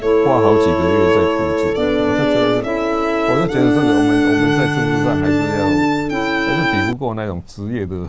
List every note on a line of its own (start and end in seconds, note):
0.00 1.74 A3
0.00 1.75 E4
0.00 2.19 A4
0.00 1.75 C#5
1.75 2.62 B3
1.75 2.62 D4
1.75 2.62 D5
2.20 2.63 G#4
2.62 3.49 C#4
2.62 3.48 E4
2.62 6.93 A4
2.62 3.48 E5
3.48 6.09 D4
3.48 4.36 D4
3.48 5.22 F#5
4.36 5.23 D3
5.24 6.10 D4
5.24 6.09 A5
6.09 6.93 C#4
6.09 6.93 E4
6.09 6.93 G5